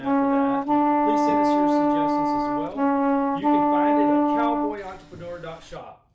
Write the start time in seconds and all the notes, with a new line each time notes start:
0.00 C#4
0.64 D4
2.72 C#4
3.40 D4